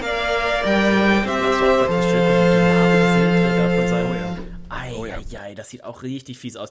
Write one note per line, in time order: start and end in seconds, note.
0.00 0.62 A#3
0.00 1.24 A#4
0.00 1.24 D5
0.00 0.63 F5
0.65 1.23 G3
0.65 1.26 G5
1.23 1.85 C4
1.23 1.87 G4
1.23 4.34 C5
1.23 1.88 E5
1.87 4.35 F3
1.87 4.35 A4
1.87 4.38 F5